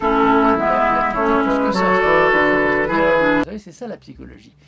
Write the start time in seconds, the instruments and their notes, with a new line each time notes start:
0.00 bassoon A3, clarinet C#4, oboe E4, flute A4
0.58 bassoon G#3, clarinet B3, flute E5
1.14 bassoon A3, clarinet C#4, flute C#5
1.45 bassoon G#3, flute B4
1.72 bassoon F#3, clarinet F#4, oboe A4, flute C#5
2.01 bassoon E3, flute D5
2.31 bassoon D3, flute B4
2.88 bassoon E3, clarinet E4, oboe G#4
3.20 clarinet D4